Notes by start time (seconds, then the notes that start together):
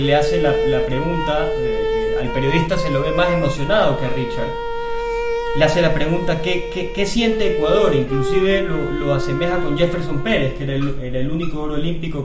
0.00 A4
0.90 A#4
1.35 A4
2.24 A#4
2.69 C5
3.56 A#4
7.18 A4
8.08 G4
8.49 F4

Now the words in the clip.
le hace la, la pregunta, eh, eh, al periodista se lo ve más emocionado que a Richard. Le hace la pregunta, ¿qué, siente Ecuador? Inclusive lo, asemeja con Jefferson Pérez, que era el, era el único oro olímpico